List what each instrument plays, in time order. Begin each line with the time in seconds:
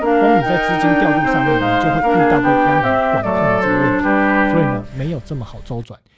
0.00 bassoon A#3, clarinet D4, oboe A#4, flute F5
0.41 clarinet D#4, bassoon D#4, flute G5
0.80 bassoon D4
1.23 bassoon C4, oboe C5
1.44 bassoon A#3
1.59 bassoon G#3, flute F5
2.02 bassoon A#3, clarinet D4, oboe A#4
2.18 oboe G#4
2.41 bassoon B3, oboe G4, flute G5
2.81 bassoon C4, clarinet C4, flute E5
3.22 bassoon F#3, clarinet A3, oboe A4, flute D5
3.61 clarinet D4, flute C5
4.03 bassoon G3, oboe G4, flute B4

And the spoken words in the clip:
光你在资金调度上面，你就会遇到被央行管控的这个问题。所以呢，没有这么好周转。